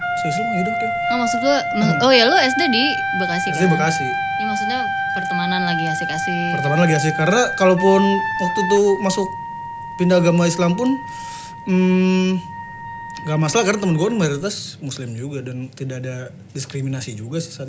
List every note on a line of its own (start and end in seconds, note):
0.00 2.07 F5
2.09 7.76 G5
7.76 8.79 A5
8.79 14.47 A#5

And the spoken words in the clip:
Saya Islam ya udah oke oke. Nggak maksud gue, mak- oh ya lo SD di Bekasi kan? SD Bekasi. Ya maksudnya pertemanan lagi asik-asik. pertemanan lagi asik. Karena kalaupun waktu itu masuk pindah agama Islam pun hmm, nggak masalah karena temen gue mayoritas Muslim juga dan tidak ada diskriminasi juga sih saat